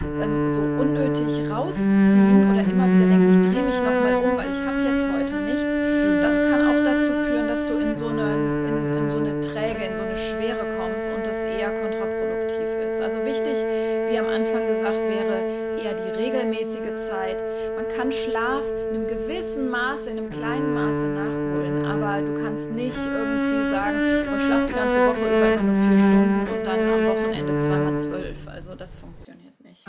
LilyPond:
\new Staff \with { instrumentName = "cello" } { \time 4/4 \tempo 4 = 68 d2 g4 fis4 | b4 cis'4 d'2~ | d'4 d2 a4~ | a1~ |
a1~ | a2. d4~ | d2 cis'4 d'8 cis'8 | b8 a8 g4 a4 d4 | }